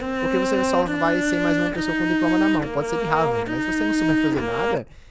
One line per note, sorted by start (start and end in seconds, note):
0.00 0.87 C4
0.87 1.74 D4
1.75 2.62 D#4
2.63 3.47 A#3
3.47 4.34 D#4
4.38 4.77 A#3